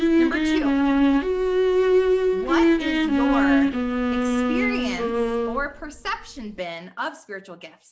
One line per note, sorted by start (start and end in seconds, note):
0.00 0.31 E4
0.33 0.61 D#4
0.61 1.22 C#4
1.22 2.45 F#4
2.48 2.79 E4
2.79 3.08 D#4
3.08 3.70 C#4
3.73 4.96 B3
4.98 5.60 A#3